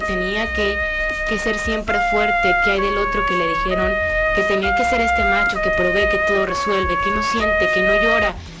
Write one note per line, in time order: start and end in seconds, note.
0.00 1.84 D#5
1.87 2.77 F5
2.77 3.69 C#5
3.69 4.62 D#5
4.62 5.54 F5
5.54 6.47 D#5
6.47 7.39 C#5
7.39 8.30 D#5